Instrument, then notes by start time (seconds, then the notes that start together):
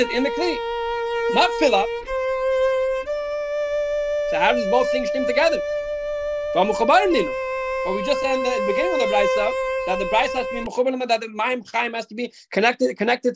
violin
0.00 A#4
2.06 C5
3.06 D5
7.10 C5